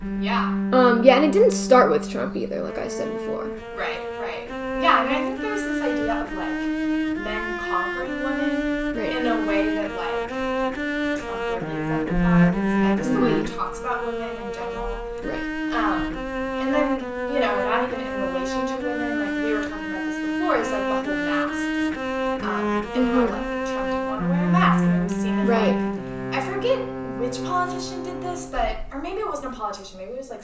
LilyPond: \new Staff \with { instrumentName = "cello" } { \time 4/4 \tempo 4 = 67 g2. a4 | ais4 c'4 d'4 dis'4 | f'4 d'4 dis'4 ais8 c'8 | d'8 ais8 dis8 f8 g8 dis8 ais4~ |
ais4 dis'4 c'4 b4 | c'4 d'4 dis'4 c'8 d'8 | dis'8 c'8 gis8 ais8 c'4 f4 | g4 c2. | }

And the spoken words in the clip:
Yeah. um, yeah and it didn't start with trump either like i said before Right, right. Yeah, I mean, I think there's this idea of like men conquering women right in a way that like Trump really exemplifies, and just the way he talks about women in general. right Um, and then you know, not even in relation to women, like we were talking about this before, is like the whole masks, um, and how Mhm. like Trump didn't want to wear a mask, and it was seen as Right. like I forget which politician did this, but or maybe it wasn't a politician, maybe it was like